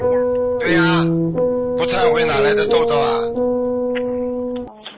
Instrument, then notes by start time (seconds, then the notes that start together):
tuba
0.00 B3
0.66 E3
1.34 B3
1.99 A#3
2.32 G#3
2.67 A#3
3.34 B3